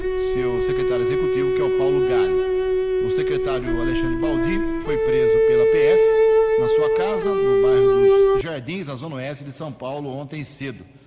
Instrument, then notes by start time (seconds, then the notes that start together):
viola
0.00 F#4
3.65 E4
4.85 A4
7.22 G4